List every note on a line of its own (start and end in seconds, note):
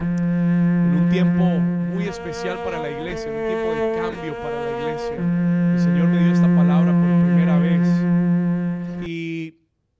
0.00 2.05 F3
2.05 3.08 A#3
3.09 4.13 A3
4.13 5.17 A#3
5.17 9.05 F3